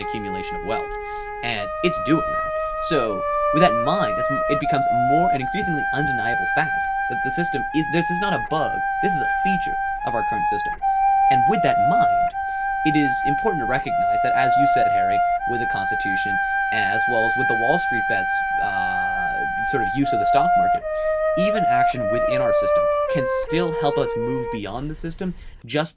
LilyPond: \new Staff \with { instrumentName = "flute" } { \time 4/4 \tempo 4 = 78 gis'2 dis''2 | d''4 dis''4 f''4 g''4~ | g''2 gis''4 g''4~ | g''4 gis''4 g''4 f''4 |
g''2 f''2 | g''1~ | g''2 f''4 dis''4 | f''8 dis''8 d''4 c''8 ais'4. | }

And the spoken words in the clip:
accumulation of wealth and it's doing that. So with that in mind it becomes more and increasingly undeniable fact that the system is this is not a bug this is a feature of our current system. And with that in mind it is important to recognize that, as you said, Harry, with the Constitution, as well as with the Wall Street bets uh, sort of use of the stock market, even action within our system can still help us move beyond the system just